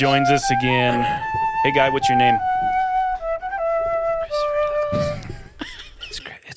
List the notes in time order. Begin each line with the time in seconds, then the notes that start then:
0.00 F5
0.41 G5
0.60 G#5
0.69 A#5
0.79 G#5
1.19 A5
2.00 G5
2.38 F#5
3.19 E5
3.39 F#5
3.50 G5
3.57 E5
4.29 D5